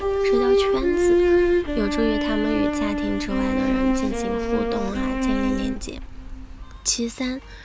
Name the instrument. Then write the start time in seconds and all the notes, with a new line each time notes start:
viola
0.00 G4
0.81 F4
1.66 D4
3.28 C4
4.11 A#3
4.94 C4